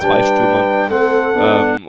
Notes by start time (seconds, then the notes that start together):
0.00 G3 D4 B4 G5
0.89 A3 C4 A4 F#5
1.34 B3 D4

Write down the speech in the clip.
zwei Stürmern ähm,